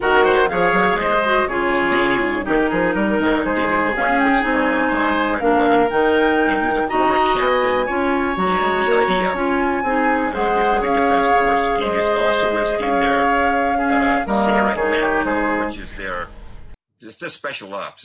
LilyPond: <<
  \new Staff \with { instrumentName = "flute" } { \time 4/4 \tempo 4 = 122 fis''4 f''4 dis''4 cis''4~ | cis''4 ais'2 c''4 | f''8 g''8 gis''2 f''4 | g''2 ais''4 gis''4~ |
gis''4 ais''2 gis''4~ | gis''4 fis''4 f''2 | dis''2 f''2~ | f''4 dis''4 cis''4 c''4 | }
  \new Staff \with { instrumentName = "oboe" } { \time 4/4 ais'8 c''8 cis''4 c''4 gis'4~ | gis'4 g'8 gis'8 ais'4 gis'4~ | gis'2 c''4 ais'4~ | ais'2 dis''2 |
cis''1 | gis'4 c''4 cis''2 | c''2 cis''2 | gis'4 ais'4 gis'8 g'8 gis'4 | }
  \new Staff \with { instrumentName = "clarinet" } { \time 4/4 fis'4 gis'4. fis'8 f'4~ | f'4 dis'2. | cis'4 dis'2 d'4 | dis'2 fis'2 |
f'4 fis'2 f'4 | dis'4 gis'2.~ | gis'1 | cis'4 ais4 dis'2 | }
  \new Staff \with { instrumentName = "bassoon" } { \time 4/4 dis4 f8 fis8 gis4 cis4~ | cis4 dis8 f8 g8 dis8 gis4 | cis'4 c'4 gis4 ais4 | dis2 dis'4 b4 |
cis'4 fis8 gis8 ais8 fis8 cis'4 | c'4 gis4 cis'4 cis4 | gis2 cis'2~ | cis'4 g4 dis4 gis4 | }
>>